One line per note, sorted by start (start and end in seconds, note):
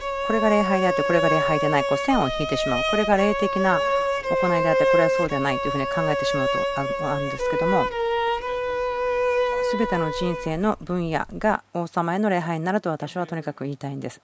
0.00 2.09 C#5
2.09 3.14 D#5
3.17 4.22 C#5
4.23 5.28 C5
5.29 7.38 C#5
7.38 7.90 B4
7.90 8.41 A#4
8.41 10.51 B4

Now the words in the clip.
これが礼拝であってこれが礼拝でないこう線を引いてしまう。これが霊的な行いであってこれはそうではないというふうに考えてしまうとあるんですけども全ての人生の分野が王様への礼拝になると私はとにかく言いたいんです。